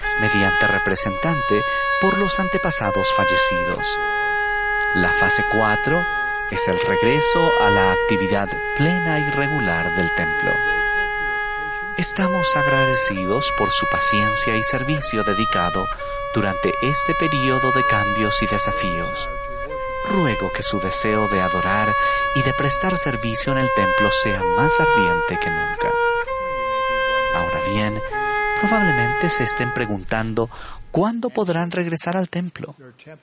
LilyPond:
\new Staff \with { instrumentName = "oboe" } { \time 4/4 \tempo 4 = 64 gis'4 cis''2 c''4 | gis'2. ais'4~ | ais'4 gis'2.~ | gis'4 c''4 cis''2 |
dis''4 cis''2.~ | cis''4 c''4 cis''2~ | cis''4 c''4 ais'4 gis'8 ais'8 | c''2 gis'2 | }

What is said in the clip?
mediante representante por los antepasados fallecidos. La fase 4 es el regreso a la actividad plena y regular del templo. Estamos agradecidos por su paciencia y servicio dedicado durante este periodo de cambios y desafíos. Ruego que su deseo de adorar y de prestar servicio en el templo sea más ardiente que nunca. Ahora bien, probablemente se estén preguntando cuándo podrán regresar al templo.